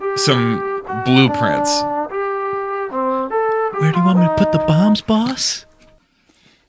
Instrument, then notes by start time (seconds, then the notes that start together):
trombone
0.00 G4
0.87 F#4
1.26 D4
2.10 G4
2.90 C4
3.30 A4
3.73 G4
3.94 F4
4.16 D#4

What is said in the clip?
some blueprints. Where do you want me to put the bombs, boss?